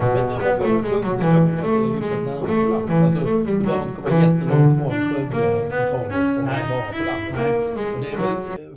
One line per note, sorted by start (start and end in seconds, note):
0.00 0.39 B2
0.40 0.60 B3
0.63 0.83 A3
0.83 1.03 G#3
1.03 1.21 F#3
1.21 1.62 E3
1.62 2.00 A3
2.00 2.41 G#3
2.48 2.88 A3
2.88 3.24 E3
3.24 3.45 A3
3.45 3.64 G3
3.64 4.05 F#3
4.09 4.49 E3
4.49 4.89 D3
4.89 5.30 D4
5.32 5.70 A#3
5.70 6.10 B3
6.10 6.50 C#4
6.53 6.92 D#4
6.92 7.33 E4
7.36 7.75 A#3
7.75 8.16 G#3
8.17 8.56 F#3